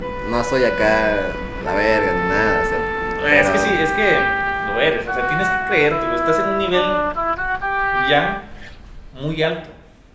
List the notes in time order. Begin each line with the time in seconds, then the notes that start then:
0.00 B4
1.64 A4
3.35 G4
5.05 F#4
5.89 E4
6.71 D4
7.15 E4
7.36 F#4
7.60 G4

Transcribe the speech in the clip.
no soy acá la verga ni nada, o sea... Es que sí, es que lo eres, o sea, tienes que creerte, estás en un nivel ya muy alto.